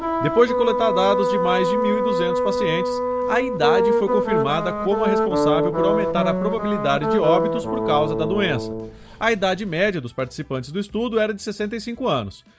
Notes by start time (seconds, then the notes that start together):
0.00 E4
0.46 B3
3.60 A#3
4.06 B3
4.24 A3
4.47 G#3
4.89 A3
5.28 D3
5.71 E3
6.13 F#3
6.56 G#3
7.00 A3
7.20 E3
7.61 A2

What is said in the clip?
Depois de coletar dados de mais de 1.200 pacientes, a idade foi confirmada como a responsável por aumentar a probabilidade de óbitos por causa da doença. A idade média dos participantes do estudo era de 65 anos.